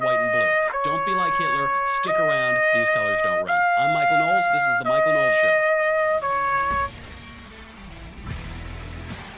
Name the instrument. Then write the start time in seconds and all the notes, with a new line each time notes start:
trumpet
0.00 D#5
0.72 C#5
2.06 D#5
3.47 F5
4.84 D#5
6.21 C#5